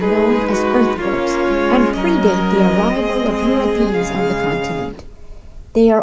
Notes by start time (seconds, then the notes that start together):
0.00 G#3 D#4 G#4 B4
0.50 F#4
0.97 A#3 C#4 F4 C#5
1.48 G#3
1.93 F#3 A#4 D#5
2.94 G#3 C4 G#4
3.92 C#3 G#3 F5